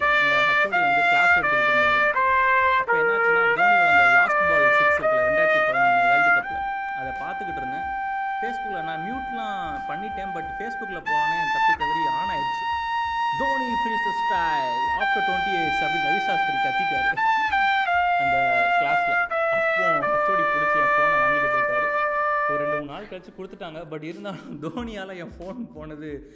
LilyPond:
\new Staff \with { instrumentName = "trumpet" } { \time 4/4 \tempo 4 = 84 d''4 f''4 d''4 c''4 | ais'4 f''4 d''4 dis''4 | f''4 g''2.~ | g''2.~ g''8 a''8~ |
a''8 ais''2.~ ais''8~ | ais''4 g''2. | a''8 g''8 f''2 e''4 | d''1 | }